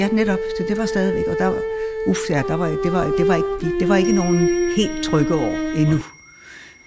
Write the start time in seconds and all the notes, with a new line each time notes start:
0.00 A4
2.39 G4
3.60 F4
4.79 D#4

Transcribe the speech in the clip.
Ja, netop. Så det var stadigvæk, og der uff, ja, der var, det, var, det, var ikke, det var ikke nogen helt trygge år endnu. Ja.